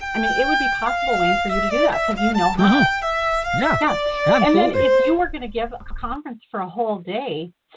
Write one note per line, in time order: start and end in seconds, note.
0.00 0.86 G5
0.86 1.49 F5
1.49 1.70 E5
1.70 1.91 D5
1.92 2.13 E5
2.16 2.34 F5
2.34 2.56 A5
2.58 3.02 G5
3.02 3.44 E5
3.44 3.62 F5
3.62 3.83 E5
3.87 4.73 D5
4.73 5.16 C5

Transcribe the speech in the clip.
I mean, it would be possible, Wayne, for you to do that because you know how. Mm-hmm. Yeah. Yeah. Absolutely. And then if you were going to give a conference for a whole day,